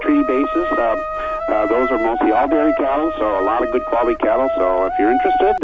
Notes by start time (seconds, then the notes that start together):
0.00 D#5
1.39 E5
2.11 F#5
2.46 E5
2.78 D#5
4.19 E5
4.89 F#5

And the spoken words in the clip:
treaty basis. Uh, uh, those are mostly all dairy cattle, so a lot of good quality cattle. So if you're interested,